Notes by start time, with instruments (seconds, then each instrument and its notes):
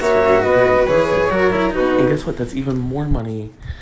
0.00 bassoon A#3, cello F#4, violin C#5, flute E5
0.42 bassoon B3, violin B4, flute D#5
0.86 bassoon E3, cello G#4, flute C#5
1.30 bassoon F#3, cello F#4, violin A#4
1.50 cello E4
1.70 cello D#4, violin F#4, flute B4
1.77 bassoon B2